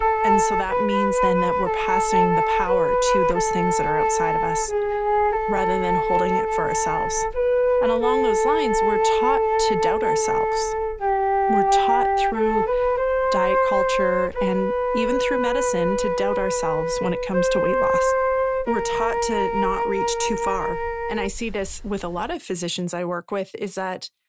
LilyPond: \new Staff \with { instrumentName = "flute" } { \time 4/4 \tempo 4 = 90 a'4 b'4. a'4. | b'4 a'2 gis'4 | a'2. b'4 | a'1~ |
a'8 g'2 a'8 b'8 c''8~ | c''4. b'2~ b'8~ | b'2 c''2 | ais'1 | }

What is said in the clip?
And so that means then that we're passing the power to those things that are outside of us rather than holding it for ourselves. And along those lines, we're taught to doubt ourselves. We're taught through diet culture and even through medicine to doubt ourselves when it comes to weight loss. We're taught to not reach too far. And I see this with a lot of physicians I work with is that